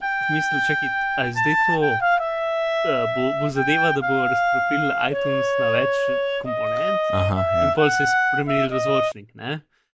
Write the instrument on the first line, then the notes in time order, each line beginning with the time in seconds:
clarinet
0.00 G5
1.34 A5
1.80 G5
2.00 F5
2.18 E5
3.54 G5
4.00 F5
5.11 C#5
6.44 D#5
7.33 E5
7.76 F#5
8.46 E5
8.69 D#5